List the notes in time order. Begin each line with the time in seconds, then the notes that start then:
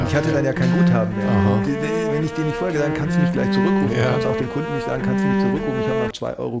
0.00 D#3
0.55 F3
1.12 G3
1.67 A3
2.22 A#3
2.74 D#3
3.06 F3
3.35 G3
3.88 A3
4.43 A#3
5.01 G3
5.58 A3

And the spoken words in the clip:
Und ich hatte ja. dann ja kein Guthaben mehr. Wenn ich dir nicht vorher gesagt habe, kannst du mich gleich zurückrufen, ja. kannst auch den Kunden nicht sagen, kannst du mich zurückrufen, ich habe noch zwei Euro